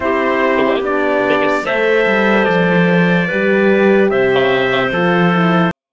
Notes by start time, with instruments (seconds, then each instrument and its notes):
0.00 cello C4, horn E4, clarinet G4, trumpet C5
0.80 cello B3, horn D4, trumpet D5
1.64 cello A3, horn A4, clarinet C5, trumpet E5
2.07 cello G3
2.44 cello F3, trumpet D5
3.27 cello G3, horn G4, clarinet B4
4.09 cello C3, clarinet C5, trumpet E5
4.91 cello F3, horn F4, trumpet A4
5.32 horn E4